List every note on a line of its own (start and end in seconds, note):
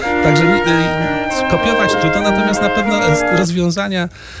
0.00 0.65 D4
0.00 0.66 F4
0.00 1.27 A#4
0.00 0.62 F5
0.65 0.96 D#4
0.65 2.85 D#4
0.65 1.90 G5
0.99 1.30 D4
1.28 1.57 C4
1.28 2.22 C5
1.57 1.89 A#3
1.92 2.22 G#3
1.92 2.20 F5
2.20 2.53 G3
2.20 2.54 A#4
2.20 2.51 G5
2.52 2.85 G#3
2.52 2.85 C5
2.52 3.45 F5
2.85 3.45 A#3
2.85 3.45 D4
2.85 3.16 A#4
3.18 3.45 G#4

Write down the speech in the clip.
Także y, kopiować trudno, natomiast na pewno e, rozwiązania